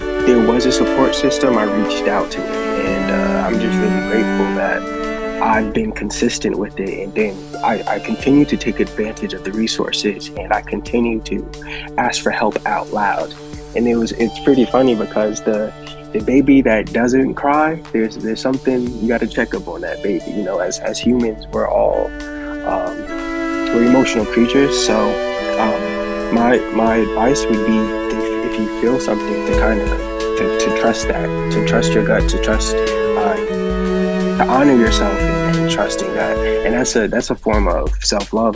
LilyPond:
<<
  \new Staff \with { instrumentName = "violin" } { \time 4/4 \tempo 4 = 52 d''2 e''4 fis''4 | e''4 fis''2.~ | fis''1~ | fis''1~ |
fis''1 | e''4 d''2 cis''4~ | cis''4 b'4 cis''4 b'4 | cis''4 dis''4 e''4 cis''4 | }
  \new Staff \with { instrumentName = "violin" } { \time 4/4 a'4. gis'8 a'2~ | a'1~ | a'1~ | a'1~ |
a'1~ | a'4 b'2 a'4~ | a'4 b'4 a'4 gis'4 | a'2 b'4. a'8 | }
  \new Staff \with { instrumentName = "viola" } { \time 4/4 fis'8 e'8 d'4 cis'4 d'4~ | d'8 cis'8 d'2.~ | d'1~ | d'1~ |
d'1 | e'4 fis'4 e'2~ | e'1~ | e'4 fis'4 e'2 | }
  \new Staff \with { instrumentName = "cello" } { \time 4/4 d'8 cis'8 b4 a8 g8 fis8 g8 | a4 d2.~ | d1~ | d1~ |
d2. d'4 | cis'4 b4 gis4 a4~ | a4 gis4 a4 e4 | a8 gis8 fis4 gis8 e8 a4 | }
>>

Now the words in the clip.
there was a support system, I reached out to it. And uh, I'm just really grateful that I've been consistent with it. And then I, I continue to take advantage of the resources and I continue to ask for help out loud and it was it's pretty funny because the the baby that doesn't cry, there's there's something you got to check up on that baby. You know, as as humans, we're all um, we're emotional creatures. So um, my my advice would be if if you feel something to kind of to, to trust that, to trust your gut, to trust. Uh, to honor yourself and, and, trusting that and that's a that's a form of self-love